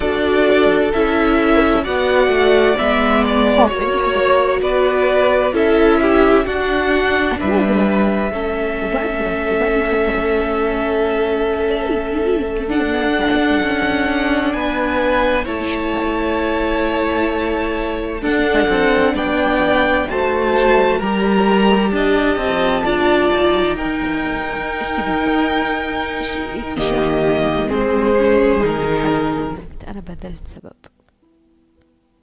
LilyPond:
<<
  \new Staff \with { instrumentName = "violin" } { \time 4/4 \tempo 4 = 65 d''4 e''4 fis''4 e''8 d''8 | cis''4 d''4 e''4 fis''4 | e''1~ | e''4.~ e''16 fis''2 gis''16~ |
gis''8. a''2. fis''16~ | fis''8. g''4 a''4 ais''4 a''16~ | a''4.~ a''16 g''2~ g''16~ | g''4 dis''4 c''4 ais'4 | }
  \new Staff \with { instrumentName = "violin" } { \time 4/4 a'2 d''2 | cis''4 b'4 a'8 g'8 fis'4 | b'4 a'2.~ | a'2.~ a'8. b'16~ |
b'8. cis''2. a'16~ | a'8. d''4 c''4 ais'4 dis''16~ | dis''8. d''4 ais'2~ ais'16~ | ais'4 g'4 gis'2 | }
  \new Staff \with { instrumentName = "viola" } { \time 4/4 fis'4 e'4 fis'4 b4 | fis'2 e'4 d'4~ | d'4 cis'2.~ | cis'4.~ cis'16 d'2~ d'16~ |
d'8. e'2. d'16~ | d'4.~ d'16 fis'4 g'4~ g'16~ | g'8. f'4 dis'2~ dis'16~ | dis'4 ais4 c'8 cis'8 dis'4 | }
  \new Staff \with { instrumentName = "cello" } { \time 4/4 d'4 cis'4 b8 a8 gis4 | ais4 b4 cis'4 d'4 | g4 a2.~ | a4.~ a16 d'4 cis'4 b16~ |
b8. a2. d'16~ | d'16 c'8 b4 a4 g4 d'16~ | d'16 c'8 d'8 dis'2~ dis'8.~ | dis'4 dis4 gis4 dis4 | }
>>